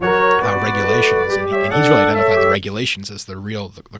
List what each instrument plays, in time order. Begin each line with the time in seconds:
0.00 tuba F#3, trombone F#4, horn A#4, trumpet C#5
0.40 tuba B3, horn B4, trumpet D5
0.86 tuba A3
1.27 tuba G3, trombone G4
1.51 horn C#5, trumpet E5
1.70 tuba D4, trombone A4, horn D5, trumpet F#5
2.14 tuba A3, horn C#5, trumpet E5
2.34 trombone G4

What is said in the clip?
uh, regulations, and, he, and he's really identified the regulations as the real the, the,